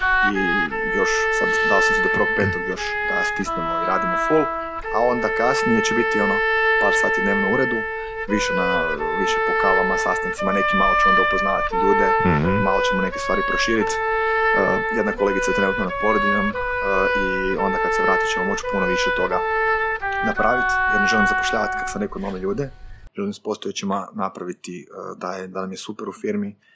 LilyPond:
\new Staff \with { instrumentName = "oboe" } { \time 4/4 \tempo 4 = 87 fis'8 gis'8 a'2. | gis'4 e'2 a'4~ | a'1 | b'4 a'2 d''4~ |
d''4 a'4 b'4 cis''4 | a'2 b'4 cis''4 | b'4. a'4. b'4 | a'4 g'8 fis'2~ fis'8 | }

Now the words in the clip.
i još, sad dao sam se do prvog petog još da stisnemo i radimo full, a onda kasnije će biti ono par sati dnevno u uredu, više, na, više po kavama, sastancima, neki malo ću onda upoznavati ljude, Mhm. malo ćemo neke stvari proširiti. Uh, jedna kolegica je trenutno na porodiljnom uh, i onda kad se vratit ćemo moći puno više toga napraviti, jer ne želim zapošljavati kak sam rekao nove ljude, želim s postojećima napraviti uh, da, je, da nam je super u firmi,